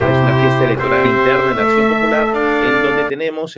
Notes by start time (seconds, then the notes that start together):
0.00 C3 E4 G4 C5
0.78 C4 G4 C5 E5
1.55 A3 A4 E5
2.32 D4 D5 F5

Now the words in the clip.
es una fiesta electoral interna en Acción Popular, en donde tenemos